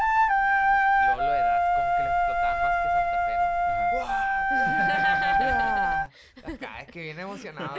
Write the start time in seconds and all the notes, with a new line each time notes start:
0.00 A5
0.29 G5
1.17 F5
4.06 G5